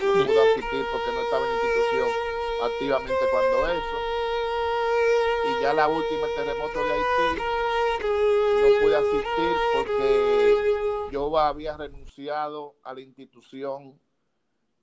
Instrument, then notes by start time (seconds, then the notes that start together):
violin
0.00 G4
0.27 A4
0.61 A#4
3.06 C5
3.67 A#4
6.74 B4
7.38 A#4
8.01 G#4
9.24 A#4
9.86 G#4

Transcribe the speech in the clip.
pudo asistir porque no estaba en la institución activamente cuando eso. Y ya la última, el terremoto de Haití, no pude asistir porque yo había renunciado a la institución